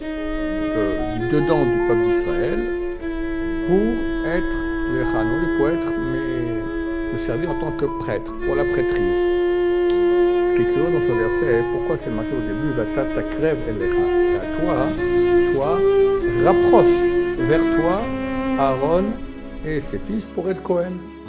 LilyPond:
\new Staff \with { instrumentName = "viola" } { \time 4/4 \tempo 4 = 100 dis'2 f'2~ | f'4 e'2.~ | e'1~ | e'2 f'2~ |
f'1 | dis'2. f'4 | dis'4 f'4 g'4 f'4~ | f'4 e'4 c'2 | }